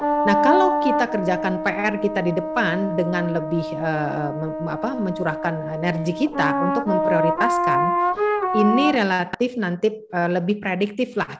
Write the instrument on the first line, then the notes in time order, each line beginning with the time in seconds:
trombone
0.00 D4
1.05 D#4
6.33 C#4
6.85 D#4
7.36 F4
8.16 G#4
8.41 F#4